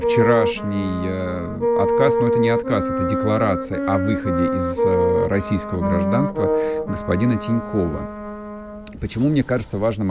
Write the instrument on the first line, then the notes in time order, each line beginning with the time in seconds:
bassoon
0.00 A#3
0.55 G#3
1.59 A#3
2.62 C4
3.69 C#4
4.22 C4
4.75 A#3
5.28 G#3
5.78 G3
6.33 D#3
6.85 G#3